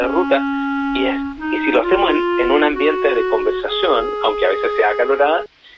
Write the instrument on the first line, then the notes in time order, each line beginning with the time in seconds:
clarinet
0.00 C#4
1.37 D#4
1.81 F4
2.71 F#4
3.66 G#4